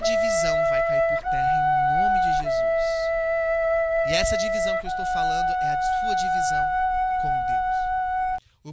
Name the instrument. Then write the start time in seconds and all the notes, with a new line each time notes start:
flute
0.00 E5
1.23 F#5
2.43 E5
4.83 F#5